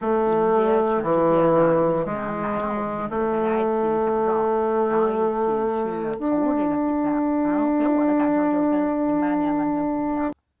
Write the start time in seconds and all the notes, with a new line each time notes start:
0.01 A3
1.03 E3
2.05 G#3
3.10 A3
6.18 D4